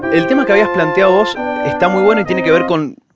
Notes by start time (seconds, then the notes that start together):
0.00 E4 G4 C5 G5
0.46 F4 A5
1.34 B3 D4 D5 G5
1.80 F5
2.25 C4 D#4 C5 D#5
2.50 F4